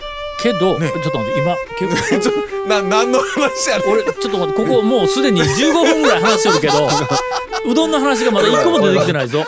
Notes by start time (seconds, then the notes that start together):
0.00 D5
0.82 C5
1.67 A#4
2.06 G#4
2.49 G4
3.33 C5
4.15 G4
5.80 A4
6.64 B4
7.49 A4